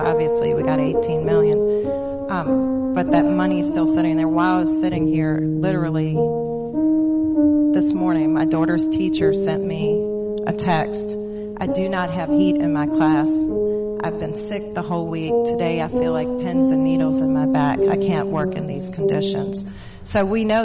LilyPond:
\new Staff \with { instrumentName = "tuba" } { \time 4/4 \tempo 4 = 98 ais4 c'8 ais8 gis4 cis'4 | c'4 d'4 dis'2 | dis2 ais4 dis'4 | d'4 dis'2 g4 |
gis2. cis'4 | d'4 dis'4 gis2~ | gis4 ais4 b4 c'4~ | c'4 g4 fis4 g4 | }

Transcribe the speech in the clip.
Obviously, we got 18 million, um, but that money's still sitting there. While I was sitting here, literally this morning, my daughter's teacher sent me a text. I do not have heat in my class. I've been sick the whole week. Today I feel like pins and needles in my back. I can't work in these conditions. So we know